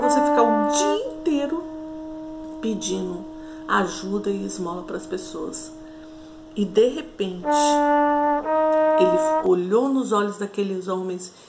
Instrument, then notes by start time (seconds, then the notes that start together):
trombone
0.00 D4
0.98 D#4
7.43 D4
8.44 D#4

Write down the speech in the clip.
você ficar o dia inteiro pedindo ajuda e esmola para as pessoas. E de repente, ele olhou nos olhos daqueles homens